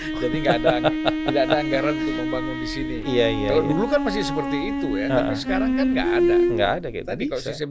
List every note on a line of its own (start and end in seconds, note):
0.00 3.00 D#4
3.03 5.43 C#4
5.43 6.03 C4
6.03 6.63 F4